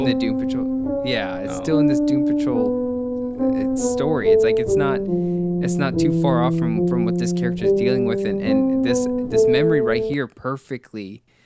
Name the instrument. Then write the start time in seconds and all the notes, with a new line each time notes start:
tuba
0.00 C4
0.85 C#4
1.69 D4
2.53 B3
3.38 C4
3.78 B3
4.24 A3
4.67 G3
5.07 F3
5.93 E3
6.74 F3
7.61 G3
8.45 C4
8.87 B3
9.31 A3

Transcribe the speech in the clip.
in the Doom Patrol. Yeah, it's Oh. still in this Doom Patrol it's story. It's like it's not it's not too far off from from what this character is dealing with and and this this memory right here perfectly